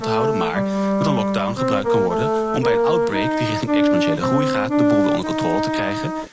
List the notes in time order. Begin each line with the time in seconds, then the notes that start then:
0.00 A3
0.53 G3
1.55 C4
1.84 A#3
2.08 A3
2.61 A#3
3.11 D#4
3.66 D4
4.19 C4
4.68 D4
5.22 D#4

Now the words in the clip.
te houden. Maar dat een lockdown gebruikt kan worden om bij een outbreak die richting exponentiële groei gaat, de boel weer onder controle te krijgen.